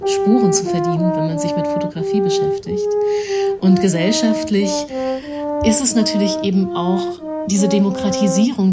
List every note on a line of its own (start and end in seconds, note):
0.01 0.65 G4
0.65 0.96 F4
0.96 1.29 D#4
1.29 1.94 D4
1.96 2.61 G4
2.64 3.25 G#4
3.25 3.58 G4
3.62 3.87 F4
3.87 4.52 D#4
4.57 4.88 D4
4.88 5.20 C4
5.21 5.85 D4
5.85 6.50 D#4
6.52 7.17 F4
7.18 7.50 D#4
7.51 7.83 C#4
7.83 8.48 C4